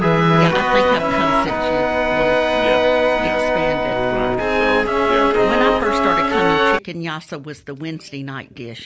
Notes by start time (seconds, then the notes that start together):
0.00 E3 G#4 B4 E5
0.51 B3 F#4 D#5
0.98 C#4 E4 E5
1.24 A#4
1.46 B3 D#4 B4 F#5
3.90 B2
4.36 C4 G#4 G#5
4.85 C#4 E5
5.33 C4 D#4 D#5
5.82 C#4 E5
6.29 A4 C#5 F#5